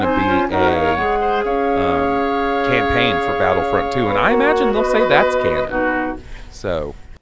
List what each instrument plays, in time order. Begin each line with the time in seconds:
0.00 bassoon C4, clarinet D#4, oboe C5, flute G#5
0.25 bassoon C#4, clarinet F4
0.50 bassoon D#4, clarinet F#4, oboe A#4, flute F#5
0.70 oboe C#5, flute F5
0.76 clarinet A#4
0.95 bassoon G#3, clarinet G#4, flute F#5
1.20 oboe C5
1.44 bassoon C#4, oboe C#5, flute F5
4.04 bassoon B3
4.24 bassoon A#3, clarinet F#4, flute F#5
4.73 bassoon B3, oboe B4, flute D#5
5.68 bassoon B2, clarinet D#4, oboe F#4, flute B4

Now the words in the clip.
to be a um, campaign for Battlefront 2, and I imagine they'll say that's canon. So,